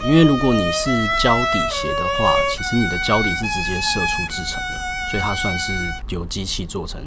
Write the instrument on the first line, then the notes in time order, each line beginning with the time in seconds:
violin
0.00 D#5
0.85 E5
1.71 C#5
2.57 F#5
3.42 G#5
4.29 F#5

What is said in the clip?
因为如果你是胶底鞋的话，其实你的胶底是直接射出制成的，所以它算是由机器做成。